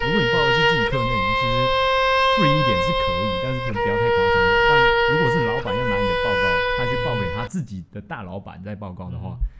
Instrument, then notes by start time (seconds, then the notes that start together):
oboe
0.00 A#4
0.91 C5
3.75 A#4
5.65 B4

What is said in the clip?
如果你报的是自己课内，你其实 free 一点是可以，但是不不要太夸张就好。但如果是老板要拿你的报告，他去报给他自己的大老板再报告的话，